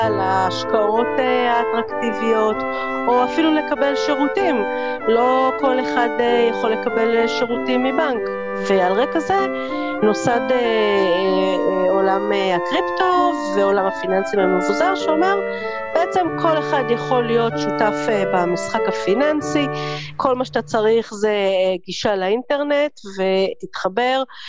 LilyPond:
<<
  \new Staff \with { instrumentName = "trumpet" } { \time 4/4 \tempo 4 = 96 a'4. b'8 c''4 d''4 | e''4 g''4 fis''4 g''4 | e''4 fis''4 g''4 f''4 | e''4 d''2 e''8 f''8 |
g''4 a''4 ais''2 | a''4 ais''4 a''8 g''8 f''4 | e''2 d''2 | fis''4 e''2 d''4 | }
  \new Staff \with { instrumentName = "horn" } { \time 4/4 e'2 a'4 g'4~ | g'2 c''4 b'4 | a'2 b'4 a'4 | g'8 a'8 b'2 c''4~ |
c''2 d''4 c''4~ | c''4 d''4 e''4 d''4~ | d''4 cis''4 a'2 | d''2 cis''4 a'4 | }
  \new Staff \with { instrumentName = "trombone" } { \time 4/4 c'4. d'8 e'4 d'4 | c'4 d'4 a'4 d'4 | e'4 d'2 c'8 d'8 | e'8 fis'8 g'2~ g'8 f'8 |
g'8 e'8 f'2 g'4 | f'2 e'4 a'4 | ais'4 a'8 g'8 fis'2 | a'4 b'8 e'8 a'8 g'8 fis'4 | }
  \new Staff \with { instrumentName = "tuba" } { \time 4/4 a,4 a2 b4 | c'4 b4 a4 b4 | cis'4 d'4 g4 a8 b8 | c'4 g2 c'8 d'8 |
e'8 c'8 f'8 e'8 d'4 e'4 | f'4 d'4 cis'4 d'4 | g4 a4 d2 | d'4 g4 a4 d4 | }
>>